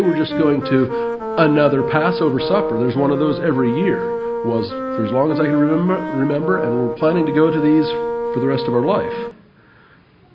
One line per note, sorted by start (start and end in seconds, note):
0.01 0.28 D#4
0.28 0.57 D4
0.60 0.88 C4
0.88 1.17 A#3
1.19 1.75 A3
1.75 2.34 A#3
2.36 2.93 D#3
2.93 3.51 F3
3.52 4.68 A#3
4.68 5.26 C4
5.27 5.84 D4
5.84 6.39 D#4
6.39 6.97 D#3
6.98 9.31 A#3